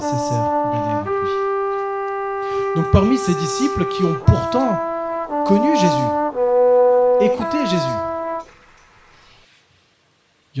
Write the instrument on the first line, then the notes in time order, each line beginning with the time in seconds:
trombone
0.00 D4
1.05 G4
4.24 E4
5.29 D4
6.33 B3
7.39 E4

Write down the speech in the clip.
cessèrent d'aller avec lui. Donc parmi ces disciples qui ont pourtant connu Jésus, écouté Jésus, il